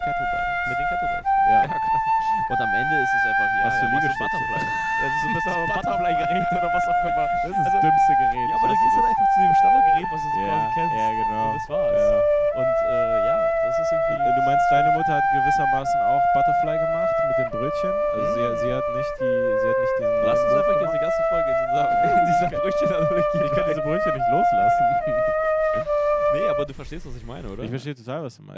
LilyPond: \new Staff \with { instrumentName = "flute" } { \time 4/4 \tempo 4 = 72 f''4. g''8 a''4 g''4~ | g''4 a''2 f''4~ | f''4 g''4 a''4 g''4 | a''2 d''4 e''4~ |
e''4 f''4 g''4 f''4 | e''4 d''2 c''4 | d''4 e''4 f''4 d''4~ | d''8 dis''8 f''4 dis''4 d''4 | }